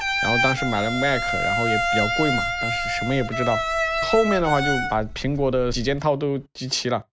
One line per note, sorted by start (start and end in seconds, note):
0.00 0.55 G5
0.55 3.31 F5
3.31 4.41 E5
4.43 4.98 F#5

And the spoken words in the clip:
然后当时买了 Mac，然后也比较贵嘛，当时什么也不知道。后面的话就把苹果的几件套都集齐了。